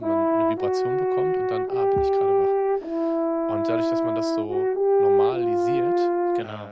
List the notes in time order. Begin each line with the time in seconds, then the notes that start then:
0.01 E4
0.57 F#4
1.68 G4
2.81 E4
4.49 F#4
4.75 G4
5.32 F4